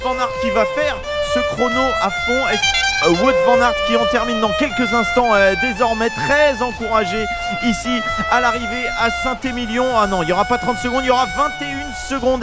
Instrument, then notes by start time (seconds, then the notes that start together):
violin
0.00 C5
1.03 D5
1.57 E5
2.08 F5
2.61 G5
3.14 C5
3.64 D5
4.15 D#5
4.69 F5
5.23 G5
5.74 A5
6.80 F5
7.84 E5
8.59 F5
9.42 F#5